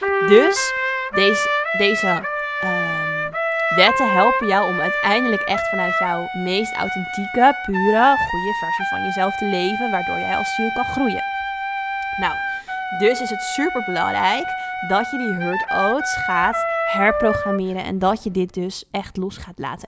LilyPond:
\new Staff \with { instrumentName = "trumpet" } { \time 4/4 \tempo 4 = 109 g'4 c''4 d''4 e''4 | d''2 e''4 c''4 | d''2 e''4 fis''4~ | fis''2 a''4 ais''4 |
g''1~ | g''2. fis''4~ | fis''1 | g''16 a''16 g''8 fis''4 e''4 d''4 | }